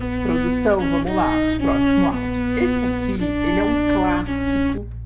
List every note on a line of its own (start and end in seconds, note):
0.00 0.78 B3
0.79 1.06 C#4
1.06 1.59 D#4
1.59 2.12 C#4
2.12 3.18 B3
3.19 4.25 D4
4.26 4.78 C#4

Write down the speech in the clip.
Produção, vamos lá. Próximo áudio. Esse aqui, ele é um clássico